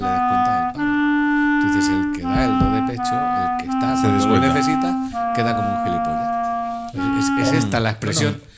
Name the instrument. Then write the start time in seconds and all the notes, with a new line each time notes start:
clarinet
0.00 B3
0.75 D4
2.21 C4
2.94 B3
3.64 C4
5.11 A#3
6.93 C#4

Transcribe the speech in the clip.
le descuenta del paro. Tú dices, el que da el do de pecho, el que está Se cuando lo necesita, queda como un gilipollas. Es, es- es esta la expresión.